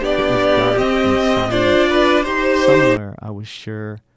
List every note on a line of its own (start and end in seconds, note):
0.00 0.75 B3
0.00 0.75 D4
0.00 1.48 G4
0.00 0.77 D5
0.76 1.50 C4
0.76 1.50 D#5
1.50 2.25 D4
1.50 2.24 F4
1.50 1.88 C5
1.50 2.23 D5
1.90 2.23 B4
2.23 2.97 D#4
2.23 2.97 G4
2.23 2.97 C5